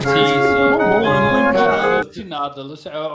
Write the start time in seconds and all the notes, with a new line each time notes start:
0.00 C#3 C#4 G#4 F5
0.56 C#4
0.77 D#4 F#5
1.03 C#3 F4 C#5 G#5
1.29 C4
1.54 A#3 F#4 F#5
1.81 G#4 C5